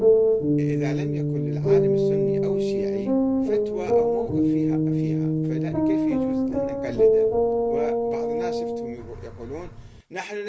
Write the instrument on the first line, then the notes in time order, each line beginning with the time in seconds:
tuba
0.00 A3
0.40 D3
1.64 G3
3.06 C4
3.46 G#3
3.88 A#3
4.29 D#3
5.73 D#4
6.10 C4
6.53 C#4
6.97 A3
7.31 A#3